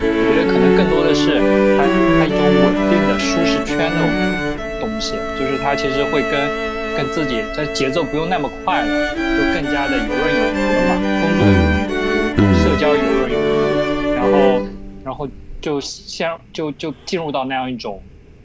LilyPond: <<
  \new Staff \with { instrumentName = "violin" } { \time 4/4 \tempo 4 = 131 a'2. b'4 | cis''4 d''4 e''2 | fis''2 e''2~ | e''1~ |
e''2. fis''4 | g''4 fis''4 g''4 a''4 | g''2 fis''4 e''4~ | e''4 d''2 b'4 | }
  \new Staff \with { instrumentName = "violin" } { \time 4/4 e'4 fis'2 g'4~ | g'4 a'4 b'4 a'4~ | a'1~ | a'1~ |
a'1~ | a'2 b'4 c''4 | b'2 fis'4 b'4 | a'8 g'8 fis'2 g'4 | }
  \new Staff \with { instrumentName = "viola" } { \time 4/4 cis'2 d'2 | e'4 d'2 cis'4 | d'2 cis'2~ | cis'1~ |
cis'2. d'4 | e'4 d'2.~ | d'1 | cis'4 a4 d'2 | }
  \new Staff \with { instrumentName = "cello" } { \time 4/4 a4 fis4 d4 g4 | fis8 e8 fis4 g4 a4 | d8 e8 fis8 d8 a2~ | a1~ |
a2. d'4 | cis'4 d'8 cis'8 b8 a8 g8 fis8 | g2 a4 g4 | a4 d2 g4 | }
>>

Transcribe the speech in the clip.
我觉得可能更多的是他他一种稳定的舒适圈的。东西就是他其实会跟跟自己这节奏不用那么快了，就更加的游刃有余了嘛。工作游刃有余，嗯社交游刃有余，然后然后就相就就进入到那样一种